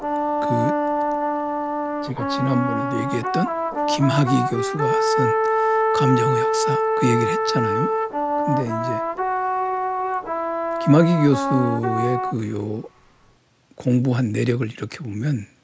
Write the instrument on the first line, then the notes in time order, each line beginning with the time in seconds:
trombone
0.00 D4
2.18 C#4
3.23 F#4
3.46 E4
3.73 D4
3.99 E4
4.25 F#4
4.52 G4
4.78 A4
8.12 D4
8.66 E4
9.17 F#4
10.26 E4
11.29 C#4
11.82 F#4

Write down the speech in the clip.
그 제가 지난번에도 얘기했던 김학의 교수가 쓴 감정의 역사 그 얘기를 했잖아요. 근데 이제 김학의 교수의 그 요 공부한 내력을 이렇게 보면